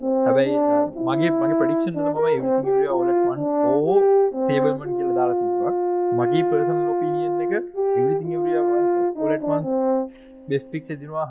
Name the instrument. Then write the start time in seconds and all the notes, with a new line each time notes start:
horn
0.00 C4
0.44 D4
0.95 E4
1.94 D4
2.15 A#4
2.40 C4
2.63 G4
2.89 F4
3.35 D4
3.83 G4
4.32 C4
4.83 F4
7.74 G4
8.23 F4
9.15 D#4
9.41 D4
9.62 C4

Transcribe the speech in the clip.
හැබැයි මගේ මගේ ප්‍රඩික්ෂන්ල ම එවරිතින් එවරිය ඕලට මන් ඕ ටේබල්මන් කියල දාලා තිබ්බා. මගේ පර්සන් ලොපිනියන් එක එවරිතින් එවරිය ඕලට මන්ස් බෙස්පික්ෂ දිනවා.